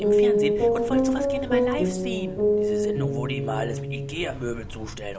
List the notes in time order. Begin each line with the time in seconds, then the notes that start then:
0.00 G#3
0.59 A#3
0.91 C4
1.16 C#4
1.49 B3
1.78 F#3
2.37 G#3
2.95 C#3